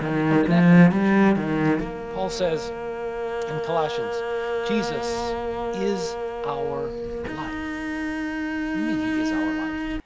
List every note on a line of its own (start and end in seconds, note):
0.00 0.45 D#3
0.47 0.91 F3
0.91 1.36 G3
1.36 1.79 D#3
1.79 7.24 A#3
7.27 10.00 D#4